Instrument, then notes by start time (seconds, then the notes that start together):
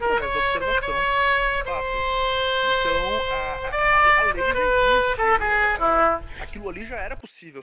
oboe
0.00 A#4
0.21 C#5
0.60 C5
0.81 C#5
1.65 C5
3.71 D5
4.36 C5
4.54 B4
5.17 A4
5.39 G#4
5.79 E4